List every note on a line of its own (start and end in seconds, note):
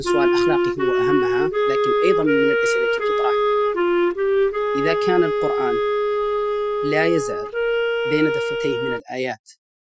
0.04 0.76 F4
0.76 1.50 F#4
1.50 2.25 G#4
2.25 2.99 A#4
2.99 3.74 G#4
3.75 4.12 F4
4.15 4.51 G4
4.51 7.51 G#4
7.52 9.00 A#4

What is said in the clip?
سؤال أخلاقي هو أهمها لكن أيضا من الأسئلة التي تطرح إذا كان القرآن لا يزال بين دفتيه من الآيات